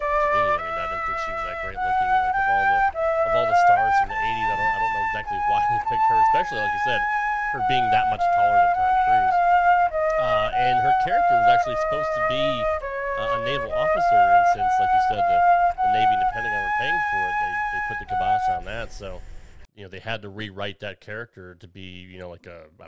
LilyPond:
\new Staff \with { instrumentName = "flute" } { \time 4/4 \tempo 4 = 103 d''4 e''2 fis''4 | g''4 e''4 f''8 g''8 a''4~ | a''4 gis''4 a''4 gis''4~ | gis''4 fis''4 f''4 fis''4 |
f''4 dis''4 fis''4 f''4 | dis''2 cis''4. dis''8 | f''4 fis''4 f''4 fis''4 | gis''2. fis''4 | }